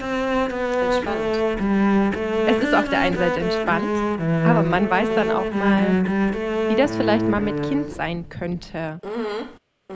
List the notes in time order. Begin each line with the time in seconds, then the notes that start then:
0.00 C4
0.50 B3
1.05 A3
1.59 G3
2.14 A3
2.61 D4
2.86 C#4
3.15 B3
3.40 A3
3.69 G#3
4.18 E3
4.76 A3
5.52 G3
5.79 F#3
6.07 G3
6.33 A3
6.84 A2
7.37 D3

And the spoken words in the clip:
entspannt. Es ist auf der einen Seite entspannt, aber man weiß mhm. dann auch mal, wie das vielleicht mal mit Kind sein könnte, mhm.